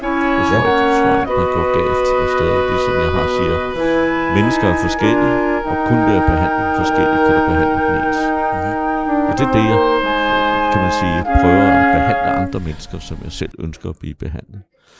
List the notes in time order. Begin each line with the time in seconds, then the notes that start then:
0.00 C#4 E4 C#5 G#5
0.61 A#3 C#4 F#5
1.24 B3 F#4 B4 D#5
3.12 B2
3.73 E3 E4 G#5
4.39 D#4
4.97 D4 F4 A#4
5.63 D#4 G5
6.89 D#3
8.13 D#4
9.06 D4
9.36 C4 C5
9.69 A#3
10.02 G#3 G#5
11.23 C#4 G#4 F5